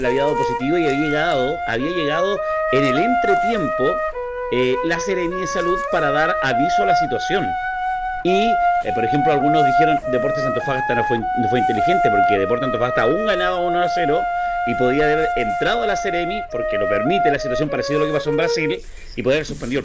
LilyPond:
\new Staff \with { instrumentName = "flute" } { \time 4/4 \tempo 4 = 102 ais'4 f''2 cis''4 | dis''4 f''4 dis''4 b'4~ | b'4 cis''4 dis''4 f''4 | fis''2 f''4 fis''4 |
f''4 dis''4 gis''4 fis''4 | f''4 dis''2 f''4~ | f''1 | dis''4 f''8 dis''8 cis''4 ais'4 | }